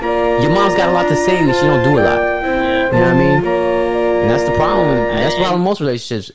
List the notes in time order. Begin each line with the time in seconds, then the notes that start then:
0.00 A#3 F4 D5 A#5
0.77 C4
1.00 D4
1.24 D#4
1.45 F4 C5 A5
1.93 A#3 D5 G5
2.42 C4 E4 C5
2.91 F3 F4 A5
3.42 A#3 C#5 A#5
3.92 D5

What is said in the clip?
your mom's got a lot to say and she don't do a lot. Yeah. You know what I mean? And that's the problem with that's the problem with most relationships.